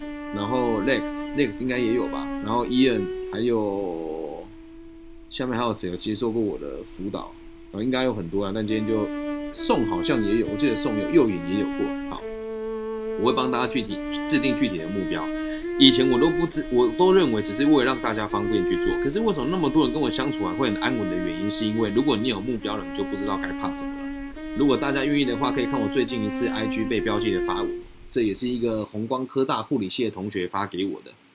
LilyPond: \new Staff \with { instrumentName = "viola" } { \time 4/4 \tempo 4 = 69 d'2 cis'4 fis'4 | e'1~ | e'2 d'4 e'4 | d'4 cis'4 a2 |
d'4 dis'4 f'4 dis'4~ | dis'4 f'4 dis'2~ | dis'2 cis'2 | dis'4 cis'4 c'4 f'4 | }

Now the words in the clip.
然后 Lex，Lex 应该也有吧，然后 Ian 还有。下面还有谁有接受过我的辅导？啊，应该有很多啊。但今天就宋好像也有，我记得宋有右眼也有过。好，我会帮大家具体制定具体的目标。以前我都不知，我都认为只是为了让大家方便去做。可是为什么那么多人跟我相处完会很安稳的原因，是因为如果你有目标了，你就不知道该怕什么了。如果大家愿意的话，可以看我最近一次 IG 被标记的发文，这也是一个红光科大护理系的同学发给我的。